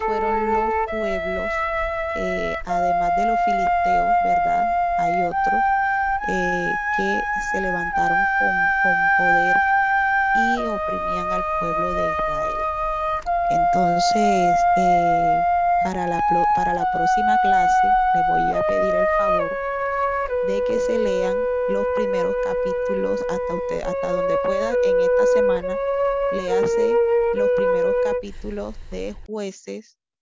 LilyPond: \new Staff \with { instrumentName = "flute" } { \time 4/4 \tempo 4 = 68 a'4 e''2 f''4~ | f''2 g''4 gis''4~ | gis''4 g''2. | dis''2. f''4~ |
f''2 gis''4 fis''4~ | fis''4 dis''4 cis''4 b'4~ | b'2. cis''4 | b'4 cis''4 ais'4 b'4 | }